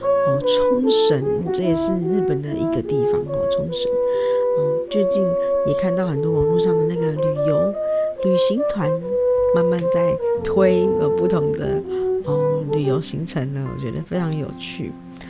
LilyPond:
\new Staff \with { instrumentName = "horn" } { \time 4/4 \tempo 4 = 147 cis''4 b'4 a'4 gis'8 fis'8 | e'4 fis'4 e'4 gis'4 | cis''4 b'2. | cis''2. a'4~ |
a'4 ais'8 c''8 d''4 dis''4 | c''4 d''8 c''8 b'2 | c''4 ais'8 a'2~ a'8~ | a'8 g'8 fis'4 b'4 a'8 g'8 | }